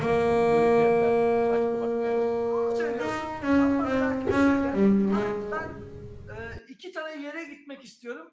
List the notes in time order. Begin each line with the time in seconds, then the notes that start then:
0.00 A#3
2.99 D#4
3.42 C#4
3.84 C4
4.30 C#4
4.73 G3
5.13 G#3